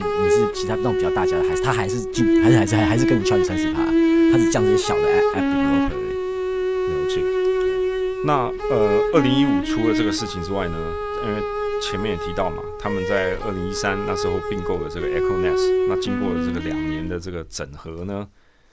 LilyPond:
\new Staff \with { instrumentName = "viola" } { \time 4/4 \tempo 4 = 112 gis'4 fis'2. | e'4 dis'8 e'8 fis'8 dis'8 e'4~ | e'8 fis'8 gis'4 cis'4 fis'4~ | fis'1 |
gis'4 cis'4 dis'4 gis'4~ | gis'1 | ais'4 gis'2. | fis'2 b4 dis'4 | }